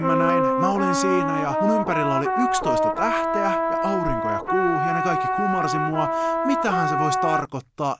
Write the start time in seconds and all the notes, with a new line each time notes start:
0.00 C4
0.75 C#4
1.48 D#4
1.88 E4
2.24 F#4
2.63 D#4
2.95 E4
4.47 F#4
5.93 E4
6.69 F#4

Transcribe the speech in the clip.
mä näin. Mä olin siinä ja mun ympärillä oli 11 tähteä ja aurinko ja kuu ja ne kaikki kumarsi mua. Mitähän se voisi tarkoittaa?